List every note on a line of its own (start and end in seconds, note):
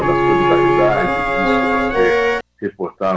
0.00 1.02 C#3
0.00 0.92 F4
0.00 0.89 G#4
0.00 0.90 C#5
0.90 1.94 G#4
0.90 2.41 C#5
0.90 1.90 F5
1.05 1.42 C#4
1.42 1.93 C4
1.90 2.41 A#3
1.90 2.41 A#4
1.90 2.41 F#5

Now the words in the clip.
da solidariedade, e isso você reportar